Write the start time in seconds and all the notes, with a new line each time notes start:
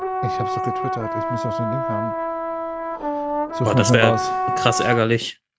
0.00 F#4
1.00 E4
3.01 D4
3.49 E4
4.00 F#4